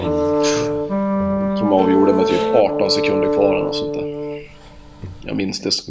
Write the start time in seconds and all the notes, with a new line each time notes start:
0.00 D3
0.88 G3
1.75 A3
2.64 D3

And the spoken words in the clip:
Mm. Jag tror man avgjorde med typ 18 sekunder kvar eller något sånt där. Jag minns det.